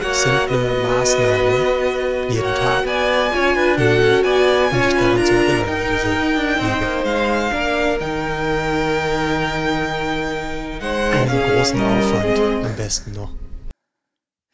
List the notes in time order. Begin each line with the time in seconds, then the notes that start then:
0.00 A#3 F#4 C#5 F#5
0.46 B3 B4 D#5
2.35 A#3 C#5
2.42 F#5
2.83 B3 D5 G#5
3.31 C#4 F4 C#5
3.54 D4 B4
3.77 F#4 A4 F#5
4.02 C#4
4.23 B3 D5 G#5
4.70 C#4 F4 C#5
4.95 B4
5.16 D4 A#4 A#5
5.65 D#4 G5
6.36 D4
6.57 C4 C5
6.83 A#3
7.04 G#3 F5
7.51 A#3 D4 A#4
8.00 D#3 D#4 G5
10.79 G#3 C5 F#5
11.26 C#4 G#4 F5
11.73 G3 A#4 D#5
12.21 G#3 C4 G#4